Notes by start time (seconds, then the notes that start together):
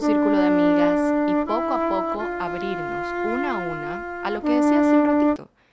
0.00 D4
1.46 E4
2.18 F4
4.42 D4